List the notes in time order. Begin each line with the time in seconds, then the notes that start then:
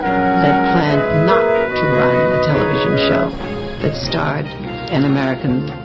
0.00 F#3 C#4 A#4 F#5
0.83 G#3 G#4 B4 E5
1.27 A#3
1.66 B3 F#4 D#5
2.48 D#4 G#4 C#5
2.89 C#4 D#5
3.09 E5